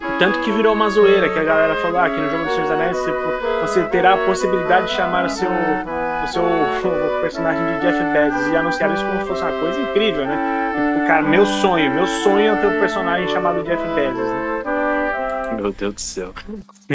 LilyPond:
<<
  \new Staff \with { instrumentName = "flute" } { \time 4/4 \tempo 4 = 123 cis''2 dis''2 | e''4 fis''4 dis''4 e''4 | fis''8 e''8 dis''4 e''4 fis''4 | gis''4 fis''4 d''4 e''4 |
fis''4 g''2 e''4~ | e''4 g''4 fis''4 g''4~ | g''4 fis''4 e''4 d''4 | e''4 c''4 d''4 e''4 | }
  \new Staff \with { instrumentName = "oboe" } { \time 4/4 gis'4 cis''2 c''4 | cis''2 b'2 | cis''4 b'2 a'4 | b'4 cis''4 b'4 a'4~ |
a'4 g'4 b'4 c''4~ | c''4 a'2 b'4 | a'1 | b'4 a'4 g'2 | }
  \new Staff \with { instrumentName = "clarinet" } { \time 4/4 e'2 a'4 gis'4~ | gis'4 fis'2 gis'4 | fis'2 b8 cis'8 dis'4 | b4 fis'2 e'4 |
d'2 g'2~ | g'4 e'4 d'2 | e'4. d'4 cis'8 fis'4 | e'2 d'4 c'4 | }
  \new Staff \with { instrumentName = "bassoon" } { \time 4/4 cis'8 b8 a8 gis8 fis4 gis4 | cis'4 ais4 b4 ais8 gis8 | ais4 b8 a8 gis4 fis4 | e4 a4 b4 cis'4 |
d'4 b4 g4 c'4~ | c'4 cis'4 d'4 g4 | cis'4 d'4 a4 d4 | gis4 a4 b4 c'4 | }
>>